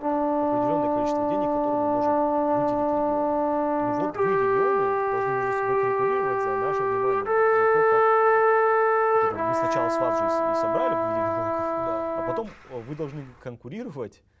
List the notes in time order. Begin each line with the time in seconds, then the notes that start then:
0.00 D4
4.14 G4
7.25 A4
9.33 E4